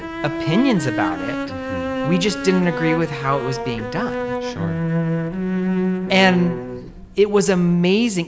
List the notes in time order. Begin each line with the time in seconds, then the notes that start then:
0.00 E4
0.75 D#4
1.14 C#4
1.48 C4
2.28 C#4
2.63 B3
3.02 A#3
3.80 B3
4.57 E3
5.31 F#3
6.06 B2